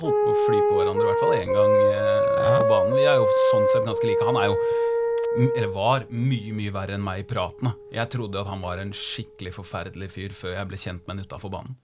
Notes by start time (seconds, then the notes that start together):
0.03 G#4
0.94 A#4
1.46 C5
1.94 C#5
2.90 C5
3.89 A#4
5.80 G#4